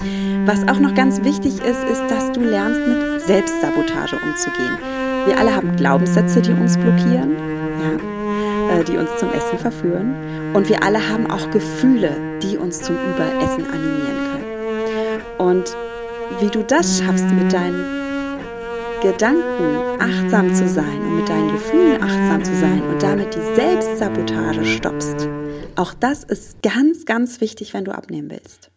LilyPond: \new Staff \with { instrumentName = "cello" } { \time 4/4 \tempo 4 = 75 g2 c'4 d'4 | e'4 f'4 c'4 f4~ | f4 dis4 gis4 ais4 | dis1 |
c'4 cis'4 a4 ais4~ | ais4 fis4 cis'4 ais4 | b4 fis4 gis4 a8 g8 | fis8 d8 a4 a,4 d4 | }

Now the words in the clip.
Was auch noch ganz wichtig ist, ist, dass du lernst, mit Selbstsabotage umzugehen. Wir alle haben Glaubenssätze, die uns blockieren, ja, äh, die uns zum Essen verführen. Und wir alle haben auch Gefühle, die uns zum Überessen animieren können. Und wie du das schaffst, mit deinen Gedanken achtsam zu sein und mit deinen Gefühlen achtsam zu sein und damit die Selbstsabotage stoppst, auch das ist ganz, ganz wichtig, wenn du abnehmen willst.